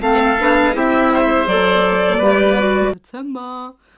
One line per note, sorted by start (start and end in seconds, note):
0.00 0.37 A3
0.00 0.37 C4
0.00 0.75 A4
0.00 0.75 F5
0.39 0.75 B3
0.39 0.72 D4
0.72 1.46 C4
0.72 1.46 E4
0.72 1.12 G4
0.72 1.48 E5
1.13 2.17 C5
1.46 2.19 F#3
1.46 2.21 A4
1.46 2.93 D5
2.17 2.92 G3
2.17 2.57 G4
2.17 2.91 B4
2.57 2.93 F#4